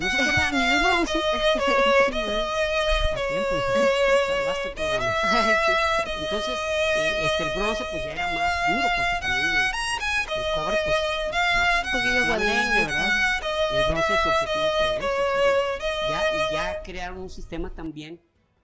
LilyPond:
\new Staff \with { instrumentName = "violin" } { \time 4/4 \tempo 4 = 114 fis''4 f''4 dis''4 cis''4 | dis''2 cis''2~ | cis''4 dis''8 e''2 dis''8~ | dis''2.~ dis''8 f''8~ |
f''4. fis''4 ais''8 gis''8 dis''8~ | dis''4. f''4 fis''4 gis''8~ | gis''8 fis''4 dis''4 e''4 dis''8~ | dis''8 cis''4. dis''2 | }